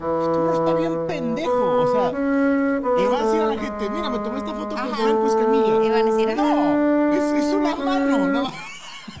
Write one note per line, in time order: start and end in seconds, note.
0.00 1.41 E3
1.43 2.11 B3
2.11 2.81 C#4
2.82 3.17 B3
3.17 3.52 A3
3.56 4.96 G#3
4.96 6.34 A3
6.34 7.75 D4
7.76 8.45 C#4